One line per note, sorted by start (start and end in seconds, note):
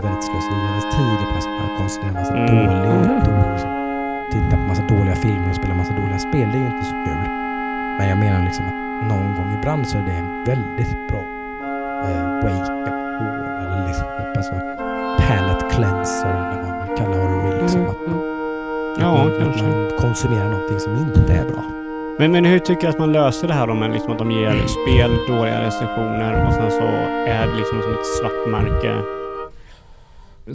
0.00 2.11 G#3
0.00 2.10 D#4
0.00 2.11 C5
0.00 2.12 G#5
2.10 2.64 C#3
2.10 4.20 C#4
2.10 14.76 G#4
2.10 4.23 F5
2.64 3.17 D#3
3.19 3.70 F3
3.70 4.21 C#3
4.21 11.58 G#3
4.21 11.58 C4
4.21 11.59 D#5
11.58 13.69 C#3
11.58 14.74 C#4
11.58 17.91 F5
13.71 14.76 C#4
14.75 16.87 A3
14.75 16.83 C4
14.75 15.81 C5
15.81 16.86 F4
16.83 17.90 A#3
16.83 17.88 D4
16.83 24.23 A#4
17.90 22.11 D#3
17.90 26.30 D#4
17.90 25.28 G5
22.14 23.68 D#4
23.68 24.20 D4
24.22 24.73 C4
24.22 26.33 C5
24.73 25.26 A#3
25.27 26.30 G#3
25.27 27.38 F5
26.30 27.35 A#3
26.30 27.35 D4
26.30 29.48 A#4
27.38 29.49 D#3
27.38 29.49 G4
27.38 29.48 D#5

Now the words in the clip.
väldigt slöseri av ens tid och bara börja konsumera massa Mm. dålig, Mm. då, liksom, titta på massa dåliga filmer och spela massa dåliga spel. Det är ju inte så kul. Men jag menar liksom att någon gång ibland så är det en väldigt bra eh, wake-up call eller liksom, typ, alltså, palette cleanser eller vad man nu kallar det. Liksom, Mm, att, mm. att, Ja, man, att kanske. man konsumerar någonting som inte är bra. Men, men hur tycker du att man löser det här då med liksom att de ger spel dåliga recensioner och sen så är det liksom som ett svart märke, en